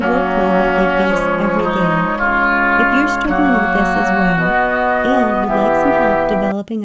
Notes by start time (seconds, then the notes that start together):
0.00 F#3 A#3 C#4 F#4
1.07 F3 G#3 C#5
1.63 D#4
2.18 C#3 F4
3.27 F#3 A#3 F#4
4.35 B2 B3 D#5
5.46 E3 G4 E5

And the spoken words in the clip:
workload that they face every day. If you're struggling with this as well and would like some help developing